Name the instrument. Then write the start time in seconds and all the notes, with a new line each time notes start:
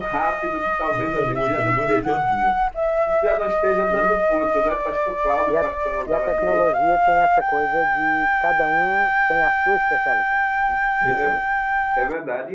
flute
0.00 D#5
1.34 E5
2.02 F#5
2.74 E5
3.39 D#5
4.69 D5
6.06 D#5
6.73 F5
7.39 G5